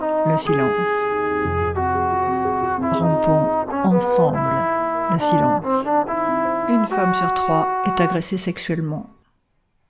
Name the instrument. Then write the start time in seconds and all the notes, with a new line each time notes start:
trombone
0.00 D#4
0.46 G#4
1.75 F#4
2.81 E4
3.02 D#4
3.70 C#4
3.90 B3
4.34 E4
5.19 D4
5.63 C4
5.84 D4
6.07 E4
6.90 F#4